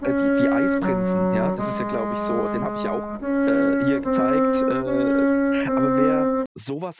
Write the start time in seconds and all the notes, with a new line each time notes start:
0.00 C#4
0.82 F#3
1.57 G#3
3.20 C#4
4.04 C4
4.85 C#4
5.65 C4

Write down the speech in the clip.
äh, die, die Eisprinzen, ja, das ist ja, glaube ich, so, den habe ich ja auch äh, hier gezeigt. Äh, aber wer sowas